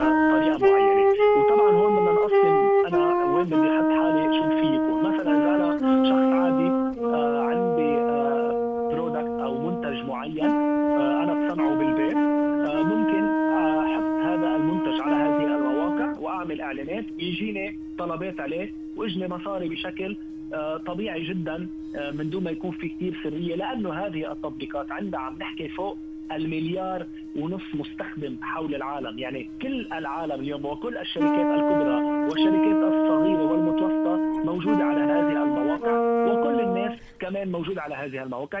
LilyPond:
\new Staff \with { instrumentName = "saxophone" } { \time 4/4 \tempo 4 = 52 dis'8 g'8 gis'4 g'8 f'8 dis'4~ | dis'8 d'8 c'4 ais2~ | ais4 d'4 dis'8 d'8 dis'4~ | dis'4 d'4 dis'2~ |
dis'1~ | dis'1~ | dis'2. d'4 | dis'2 d'4 ais4 | }